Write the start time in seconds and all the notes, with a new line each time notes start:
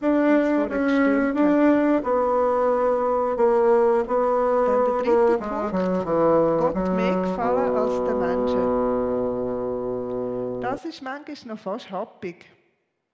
0.01 D4
0.68 C#4
1.34 D4
2.03 B3
3.36 A#3
4.07 B3
5.04 A#3
5.39 G#3
5.71 F#3
6.04 E3
6.74 F#3
7.39 B2